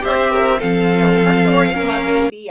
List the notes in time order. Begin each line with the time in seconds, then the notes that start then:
0.00 C4 G4 C5 E5
0.31 A#4
0.58 F3 C4 A4 F5
1.73 A#3 C#4 A#4